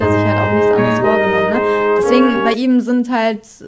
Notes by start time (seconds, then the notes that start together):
0.00 G#2 D#4 G#4 C5
0.50 G#3
0.76 C#5
0.99 G3 A#4 D#5
1.51 G#3 G#4 C5
2.02 A#3 C#4 C#5
2.33 G4